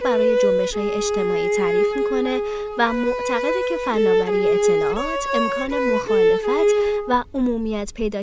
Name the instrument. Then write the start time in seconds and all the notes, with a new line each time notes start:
violin
0.00 B4
0.71 G#4
2.85 B4
3.94 A4
4.27 G#4
4.96 C#5
5.69 B4
6.07 A4
6.42 G#4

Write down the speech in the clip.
برای جنبش های اجتماعی تعریف می‌کنه و معتقده که فناوری اطلاعات امکان مخالفت و عمومیت پیدا